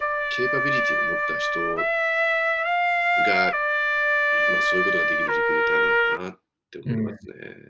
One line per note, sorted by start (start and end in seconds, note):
0.00 1.76 D5
1.76 2.64 E5
2.64 3.52 F5
3.52 5.27 D5
5.27 6.16 A#4